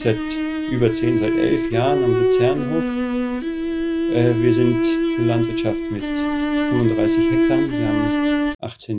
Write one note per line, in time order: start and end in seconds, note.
0.00 0.85 D#4
0.86 1.71 E4
1.71 2.56 F#4
2.56 3.42 B3
3.42 5.99 E4
6.00 6.83 D4
6.83 7.69 E4
7.69 8.55 D4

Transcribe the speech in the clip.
seit über zehn, seit elf Jahren am Luzernhof. Äh, wir sind eine Landwirtschaft mit 35 Hektar. Wir haben 18